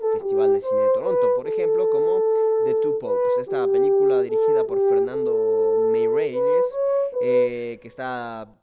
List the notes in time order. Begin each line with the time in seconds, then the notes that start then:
0.00 A4
0.21 G4
0.62 C5
1.01 B4
1.44 A4
3.04 B4
3.47 G4
4.27 A4
4.68 G4
5.11 A4
6.32 B4
6.70 C#5
7.12 B4